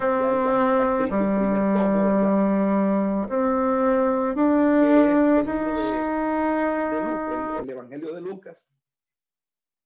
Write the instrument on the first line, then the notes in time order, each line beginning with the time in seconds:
bassoon
0.00 C4
1.10 G3
3.28 C4
4.35 D4
5.45 D#4